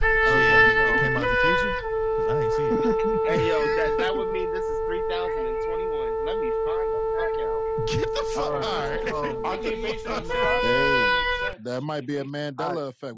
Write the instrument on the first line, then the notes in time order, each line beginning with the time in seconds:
oboe
0.01 A4
1.21 B4
1.82 A4
10.29 B4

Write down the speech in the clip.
Okay, yeah, so. it, came out in the future because I ain't see it. hey yo, that that would mean this is three thousand and twenty one. Let me find the fuck out. Get the fuck. All right. Oh, all right. I sense. Hey, so that might be a Mandela effect.